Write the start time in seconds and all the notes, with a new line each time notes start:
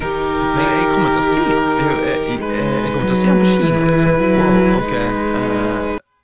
0.00 D#3 D#4 G4 A#4
2.39 G#3 G#4 B4
3.02 F#3
3.60 E3 E4
4.19 F#3
4.79 G#3 D#4